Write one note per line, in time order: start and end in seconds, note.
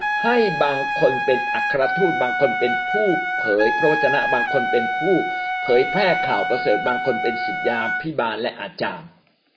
0.00 1.79 G#5
1.80 3.57 F#5
3.57 4.47 G#5
4.47 8.05 F#5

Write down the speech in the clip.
ให้บางคนเป็นอัครทูตบางคนเป็นผู้เผยพระวจนะบางคนเป็นผู้เผยแพร่ข่าวประเสริฐบางคนเป็นศิษยาพิบาลและอาจารย์